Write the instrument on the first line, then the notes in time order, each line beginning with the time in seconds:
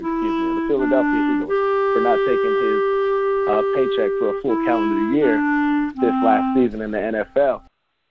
clarinet
0.00 E4
0.75 D4
1.46 G4
4.45 E4
5.18 D4
5.94 C4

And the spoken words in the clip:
excuse me, of the Philadelphia Eagles for not taking his uh, paycheck for a full calendar year this last season in the NFL,